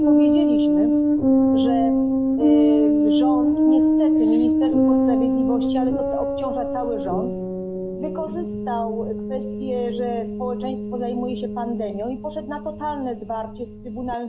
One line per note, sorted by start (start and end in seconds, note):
0.00 1.18 D4
1.21 2.39 C4
2.39 3.52 D4
3.52 4.70 D#4
4.72 5.89 C4
5.90 7.08 C#4
7.09 8.26 F#3
8.26 14.14 G#3